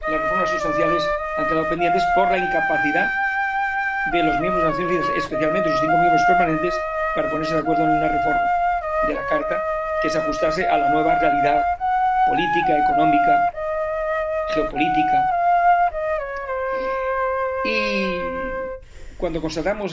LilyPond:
\new Staff \with { instrumentName = "flute" } { \time 4/4 \tempo 4 = 102 dis''4 d''4 dis''4 f''4 | g''2. f''8 dis''8 | cis''4 dis''4 f''4 dis''4~ | dis''4 f''2 dis''8 cis''8 |
dis''2 f''2 | fis''4 gis''8 fis''8 f''4 dis''4~ | dis''4 fis''4 f''4 dis''8 cis''8 | c''1 | }